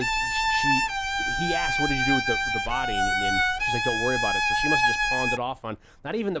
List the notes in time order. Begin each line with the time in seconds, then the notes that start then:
0.00 A5
0.88 G5
2.70 F#5
3.59 G#5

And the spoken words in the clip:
that she, he asked, "What did you do with the the body?" And, and she's like, "Don't worry about it." So she must have just pawned it off on not even the